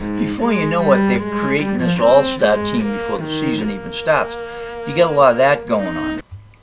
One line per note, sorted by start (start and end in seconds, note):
0.00 0.38 G#2
0.41 0.79 G#3
0.79 1.19 G3
1.19 1.59 G#3
1.60 1.79 G3
1.79 1.99 F3
2.00 2.40 C4
2.41 2.80 G#3
2.80 3.19 A#3
3.19 3.59 D#3
3.63 5.79 A#3
5.79 6.19 D#4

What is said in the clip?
before you know it, they're creating this all-star team before the season even starts. You get a lot of that going on.